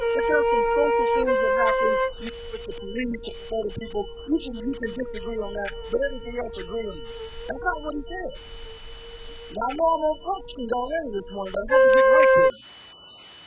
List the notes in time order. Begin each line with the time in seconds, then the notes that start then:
0.00 A#4
1.25 C5
2.09 A#4
11.70 C5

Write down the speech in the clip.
if there's some social things that happen with the police or other people, you can, you can disagree on that, but everything else agree on. That's not what he said. Now, I know I'm on street already this morning, but I had to get right there.